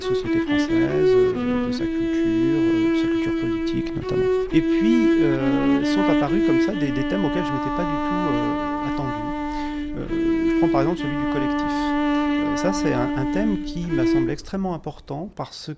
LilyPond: \new Staff \with { instrumentName = "viola" } { \time 4/4 \tempo 4 = 134 fis'8 e'8 d'8 e'8 fis'4 b4 | e'1~ | e'4 fis'4 e'2 | cis'4 d'4 e'4 d'4~ |
d'1~ | d'2~ d'8 e'4.~ | e'8 d'2.~ d'8~ | d'2. e'4 | }